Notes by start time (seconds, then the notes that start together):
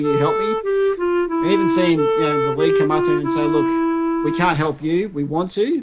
0.00 A4
0.63 G4
0.97 F4
1.27 E4
1.94 A4
2.56 G4
2.88 F4
3.21 E4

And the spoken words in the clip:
you help me? and even seeing you know the league come up to him and say, "Look, we can't help you. We want to,